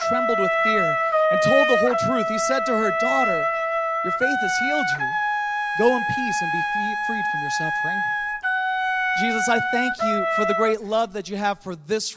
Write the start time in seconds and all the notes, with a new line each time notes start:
0.00 E5
1.12 D#5
1.92 E5
4.20 F#5
4.98 G#5
8.42 F#5
9.98 E5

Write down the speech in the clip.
trembled with fear and told the whole truth. He said to her, Daughter, your faith has healed you. Go in peace and be freed from your suffering. Jesus, I thank you for the great love that you have for this